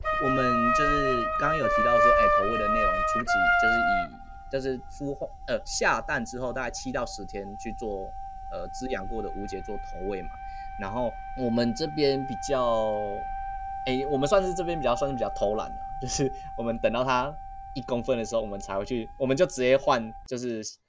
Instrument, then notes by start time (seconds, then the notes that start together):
flute
0.03 D#5
1.62 D5
2.41 D#5
3.26 F5
4.05 G5